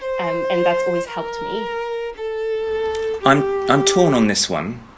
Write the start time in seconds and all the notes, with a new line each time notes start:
0.00 C5
1.06 A#4
2.17 A4
3.21 G4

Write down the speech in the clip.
Um, and that's always helped me. I'm, I'm torn on this one